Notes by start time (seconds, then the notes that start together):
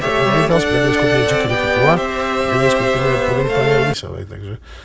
0.00 A3 G4 C#5 E5
0.25 G3
0.36 A3
0.49 D4 A4 D5 F#5
1.26 C4
1.47 B3 G4 G5
1.96 C4 C5 E5
2.97 B3
3.43 A3 A4 F5